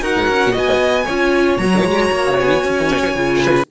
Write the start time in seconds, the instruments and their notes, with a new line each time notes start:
0.00 cello D#4, viola F#4, violin A#4 F#5
0.27 cello C#4
0.51 cello B3, violin D#5 G#5
1.05 cello C#4, viola F4, violin C#5
1.57 cello F#3, viola F#4, violin A#5
1.84 cello G#3
2.11 cello A#3
2.39 cello B3, violin G#5
2.63 cello C#4
3.15 cello C#3, viola F4
3.41 violin B4